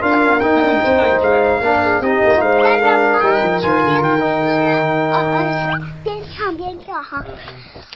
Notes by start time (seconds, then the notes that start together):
0.00 D4 F4 A#4 F5
0.39 D#4 G5
0.60 D4
0.80 C4 C5
1.01 A#3
1.20 G#3 F5
1.60 A#3 D4 A#4
1.83 G#4
2.00 C4 D#4 G4 D#5
2.24 A#3
2.41 G#3 C5 F5
2.78 D4 A#4
3.20 G3 D#4 G5
3.42 F3
3.61 D#3 F4 G#5
3.83 D3
4.01 D#3 G5
4.19 D#4